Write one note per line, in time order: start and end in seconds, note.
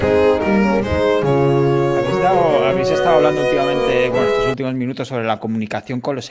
0.00 0.41 G#3
0.00 0.41 C4
0.00 0.61 D#4
0.00 0.40 G#4
0.40 0.82 G3
0.40 0.83 A#3
0.40 0.82 A#4
0.61 0.82 C#4
0.82 1.22 G#3
0.82 1.26 D#4
0.82 2.06 G#4
0.82 1.24 C5
1.22 2.05 C#3
1.22 2.08 F4
1.22 2.87 C#5
2.06 2.29 F#3
2.06 4.14 F#4
2.06 2.27 A#4
2.29 2.48 G#3
2.29 2.49 B4
2.48 2.69 A#3
2.48 3.08 C#5
2.71 2.91 F#3
2.87 3.71 B3
2.87 4.11 D#5
3.08 4.53 B4
3.71 4.12 A#3
4.14 4.54 G#3
4.14 4.54 G#4
4.14 4.54 E5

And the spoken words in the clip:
Habéis, dado, habéis estado hablando últimamente, bueno, estos últimos minutos sobre la comunicación con los